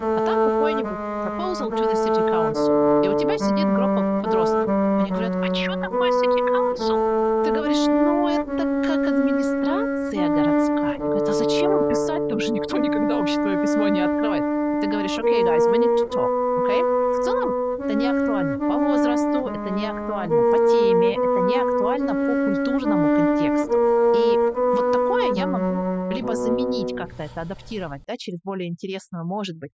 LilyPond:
\new Staff \with { instrumentName = "bassoon" } { \time 4/4 \tempo 4 = 71 a4 gis4 a4 d4 | g4 a8 g8 fis4 b4 | a4 d'4 cis'2 | d'4 d2 d'4~ |
d'2 ais4 b4~ | b4 cis'4 d'4 gis4 | ais4 b4 cis'4 d'4 | ais4 b4 fis4 b,4 | }